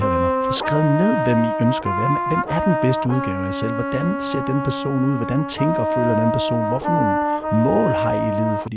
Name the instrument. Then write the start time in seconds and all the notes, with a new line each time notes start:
trombone
0.00 C4
0.62 D#4
1.84 F4
2.46 D#4
3.09 C#4
5.57 D#4
6.83 D4
7.41 D#4